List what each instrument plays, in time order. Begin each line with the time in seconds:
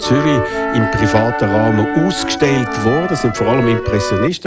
0.00 bassoon D3, clarinet F#4, oboe A4, flute D5
0.48 bassoon A3, clarinet C#4, flute E5
0.94 bassoon D4, clarinet D4, flute F#5
1.45 bassoon D3
1.91 bassoon D4
2.13 bassoon C#4, clarinet E4
2.38 bassoon B3, clarinet D4, oboe D5
2.62 bassoon A3, clarinet C#4
2.85 bassoon G#3, clarinet B3, flute E5
3.34 bassoon A#3, clarinet F#4, oboe C#5
3.82 bassoon B3, oboe B4, flute D5